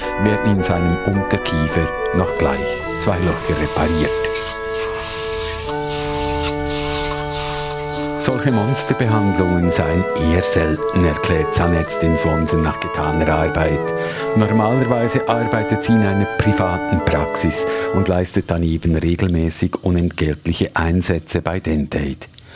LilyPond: <<
  \new Staff \with { instrumentName = "trumpet" } { \time 4/4 \tempo 4 = 106 b'4 fis''4 d''2 | e''4. d''8 cis''2~ | cis''2 fis''2~ | fis''2. g''4 |
fis''4 e''4 d''4 cis''4~ | cis''8 d''8 e''4 cis''4 fis''4 | e''8 d''8 e''2 fis''4 | g''4 fis''4 e''2 | }
  \new Staff \with { instrumentName = "horn" } { \time 4/4 fis'2. b'4~ | b'4 a'8 gis'8 a'2~ | a'1~ | a'1~ |
a'4 b'2 a'4~ | a'4 b'4 a'2 | gis'4 a'2.~ | a'2 b'4 a'4 | }
  \new Staff \with { instrumentName = "trombone" } { \time 4/4 d'4 cis'4 d'8 e'8 fis'4 | b4 e'2.~ | e'2 d'2~ | d'2. e'4 |
d'4 b2 e'4 | fis'4 e'2 d'8 cis'8 | b4 cis'8 d'8 e'8 cis'8 d'4 | e'4 d'2 cis'4 | }
  \new Staff \with { instrumentName = "tuba" } { \time 4/4 b4 ais4 b4. a8 | gis8 fis8 e4 a2~ | a2 d2~ | d2 d'4 cis'4 |
d'4 gis2 a4 | gis8 fis8 gis4 a4 d4 | e4 a8 b8 cis'8 a8 d'4 | cis'4 d'4 gis4 a4 | }
>>